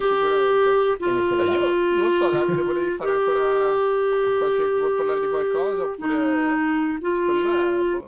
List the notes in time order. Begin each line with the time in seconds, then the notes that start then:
0.00 G4
0.99 F4
3.02 G4
5.98 D#4
7.00 F4